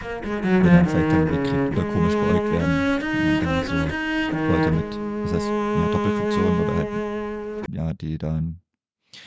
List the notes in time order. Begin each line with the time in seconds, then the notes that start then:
0.01 A#3
0.24 G#3
0.43 F#3
0.64 F3
0.84 D#3
1.29 C#3
1.74 G#3
2.60 C#4
3.00 D#4
3.44 C4
3.66 C#4
3.89 D#4
4.32 D#3
4.72 G#3